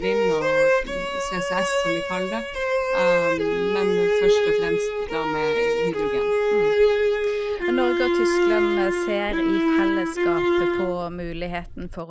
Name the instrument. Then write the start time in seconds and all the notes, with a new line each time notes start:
violin
0.00 A#4
0.41 C5
0.86 C#5
2.54 C5
3.38 G#4
5.08 A#4
5.93 G#4
7.59 F4
9.31 E4
10.14 F4